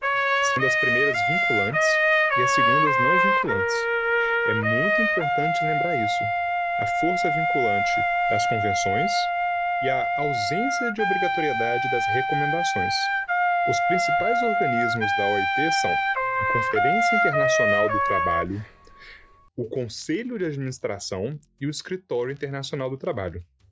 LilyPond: \new Staff \with { instrumentName = "trumpet" } { \time 4/4 \tempo 4 = 104 cis''4 dis''4 f''4 dis''4 | cis''4 c''4 ais'2 | dis''4 f''2.~ | f''1~ |
f''2. g''4~ | g''2. f''4~ | f''2 g''2 | c''4 f''4 dis''4 cis''4 | }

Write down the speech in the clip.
sendo as primeiras vinculantes e as segundas não vinculantes. É muito importante lembrar isso. A força vinculante das convenções e a ausência de obrigatoriedade das recomendações. Os principais organismos da OIT são a Conferência Internacional do Trabalho, o Conselho de Administração e o Escritório Internacional do Trabalho.